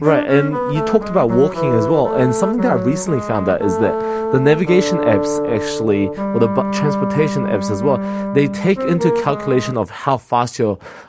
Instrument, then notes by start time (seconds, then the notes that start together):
bassoon
0.03 D4
0.27 C#4
0.51 B3
0.73 A3
1.00 G#3
1.28 F#3
1.53 E3
2.03 A3
2.57 F#3
3.05 G#3
3.59 A3
4.64 D3
6.16 G3
8.75 C4
8.98 A#3
9.23 G#3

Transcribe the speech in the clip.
Right, and you talked about walking as well. And something that I recently found out is that the navigation apps actually, or the transportation apps as well, they take into calculation of how fast your